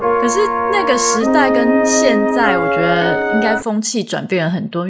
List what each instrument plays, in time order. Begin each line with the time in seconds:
0.00 tuba A#3, trombone F4, horn A#4, trumpet C#5
1.20 tuba C4, trombone D#4, horn G#4, trumpet D#5
2.40 trombone C#4, tuba C#4, trumpet F5
2.99 trombone D#4, trumpet F#5